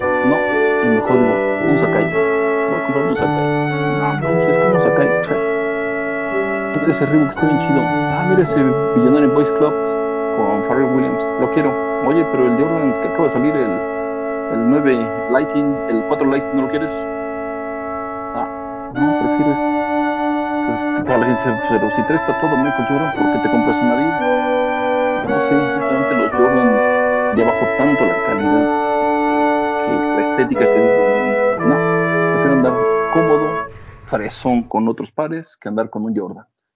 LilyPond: <<
  \new Staff \with { instrumentName = "trumpet" } { \time 4/4 \tempo 4 = 57 d''4 e''2 fis''4 | e''8 d''8 e''2 fis''4 | e''1~ | e''1~ |
e''2 fis''2 | a''4. g''8 fis''4 g''4 | fis''8 e''8 d''4 e''4 fis''4~ | fis''4 e''4 d''4 cis''4 | }
  \new Staff \with { instrumentName = "horn" } { \time 4/4 fis'4 b'8 g'8 a'2 | gis'4 a'2.~ | a'1~ | a'1~ |
a'1~ | a'2. b'4 | cis''4 b'4 a'2~ | a'4 b'4 a'8 gis'8 a'4 | }
  \new Staff \with { instrumentName = "trombone" } { \time 4/4 d'2 cis'4 d'8 cis'8 | b4 cis'2 d'4 | cis'1~ | cis'1~ |
cis'2 d'2 | e'8 d'8 e'4 d'2 | cis'4 fis'4 e'4 d'4~ | d'4 b4 e'2 | }
  \new Staff \with { instrumentName = "tuba" } { \time 4/4 b8 a8 g8 e8 a4 d4 | e4 a4 g8 fis8 e8 d8 | a1~ | a1~ |
a2 d'2 | cis'2 d'4 b4 | ais4 b4 cis'4 d'4~ | d'4 gis4 e4 a4 | }
>>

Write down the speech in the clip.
no, y mejor digo, un Sakai. Voy a comprarme un Sakai. No manches, como un Sakai. Mira ese Reebok que está bien chido. Ah, mira ese Billionaire Boys Club con Pharrell Williams. Lo quiero. Oye, pero el Jordan que acaba de salir, el, el 9 Lighting, el 4 Lighting, ¿no lo quieres? Ah, no, prefiero este. Entonces toda la gente dice, pero si traes está todo Michael Jordan, ¿por qué te compras una Adidas? Yo no sé, últimamente los Jordan ya bajó tanto la calidad que la estética que digo, no, prefiero andar cómodo, fresón con otros pares que andar con un Jordan.